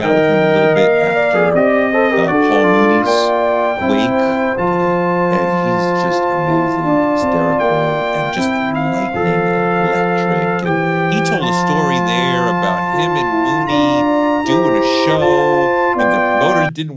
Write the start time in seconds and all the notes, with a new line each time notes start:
0.00 D#3 A#4 D#5 G5
0.75 A#3 F5
1.14 D5
1.33 G#4
1.54 C4 G4 D#5
1.91 A4 C5
2.09 G4 A#4
2.27 D4 F#4 A4 D5
2.62 F4
3.03 A#3 D5 G5
3.79 C4 E4 C5
4.57 F3 F4 A5
6.08 F4
6.47 E4
6.83 D4 D5
7.21 C4
7.59 A#3 G5
8.36 C4 E4 C5
8.74 F5
9.14 F3 A4
10.64 E3 G4 G5
11.40 F3 F4 A5
12.92 F4
13.29 E4
13.66 D4 D5 A#5
14.44 E4 G4 C5
15.19 F4 A5
15.94 B3 D5 G5